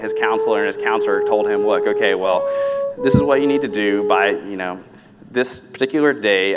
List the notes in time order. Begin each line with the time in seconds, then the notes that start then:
0.00 A4
0.74 G#4
2.19 C#5
2.97 B4
3.30 A4
3.68 G#4